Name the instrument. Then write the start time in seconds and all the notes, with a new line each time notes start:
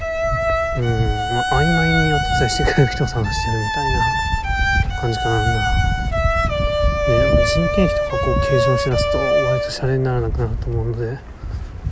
violin
0.00 E5
0.81 F#5
3.23 A5
4.43 G5
4.89 F#5
6.11 E5
6.49 D5
8.09 C#5
8.92 D5